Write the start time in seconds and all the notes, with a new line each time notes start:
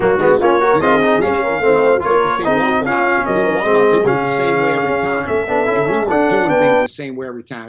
0.00 F#3 A#3 F#4
0.18 G#3 B3
0.40 A#3 C#4 F4 C#5
0.60 F#4 A#4
0.79 C4 F4 G#4 D#5
1.02 D#4
1.21 C#4 F5
1.43 A#4
1.59 A3 C4 C5
1.99 A#3 F4 A#4 C#5
2.44 C4 D#4 G#4 D#5
2.61 F#4
2.84 C#4 F4 F5
3.25 F#3 A#4 D#5
3.63 G#3 C4 G#4
4.04 C#3 C#4 F5
4.84 C#4
5.26 A3 A4 E5
5.47 B3 D4
5.66 C#4 E4
5.86 A3 C#4
6.08 D4 F#5
6.26 C#4
6.47 B3 B4 G5